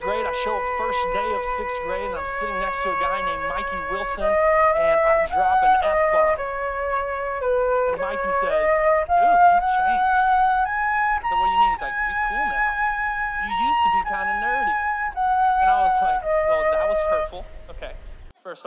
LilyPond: \new Staff \with { instrumentName = "flute" } { \time 4/4 \tempo 4 = 111 b'1 | cis''2.~ cis''8. dis''16~ | dis''8. e''4 fis''4 dis''4 cis''16~ | cis''4.~ cis''16 b'4 cis''4 dis''16~ |
dis''8. f''4 fis''2 gis''16~ | gis''8. ais''4 gis''2~ gis''16~ | gis''4 ais''4 gis''2 | fis''2 dis''2 | }